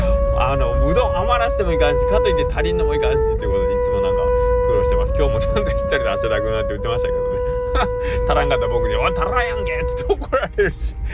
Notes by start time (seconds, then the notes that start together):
0.00 C#5
1.66 B4
2.56 A4
3.39 B4
5.07 C#5
6.76 B4